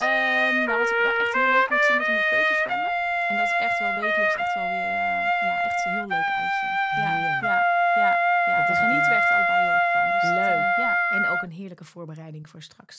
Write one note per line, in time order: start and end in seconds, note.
0.00 0.67 D#5
0.67 1.33 A#4
1.33 1.67 C5
1.70 1.99 D5
1.99 2.66 D#5
2.68 4.02 F5
4.02 4.35 D#5
4.37 6.06 F5
6.09 7.42 G5
7.42 11.46 F5